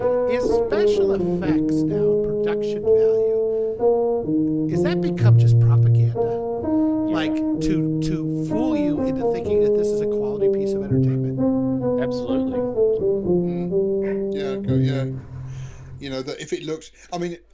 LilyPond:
\new Staff \with { instrumentName = "tuba" } { \time 4/4 \tempo 4 = 127 b4 ais8 gis8 g8 f8 dis4 | gis2 a2 | ais4 dis4 f4 ais,4~ | ais,4 ais4 dis'2 |
dis2 dis'8 d'8 c'8 ais8 | gis2 g4 c4 | c'4 b4 c'8 b8 a8 g8 | f4 g2 c4 | }